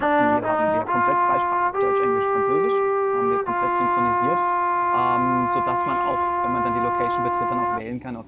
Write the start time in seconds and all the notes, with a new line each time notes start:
0.00 D4
0.42 D#4
0.87 F4
1.73 G4
3.45 F4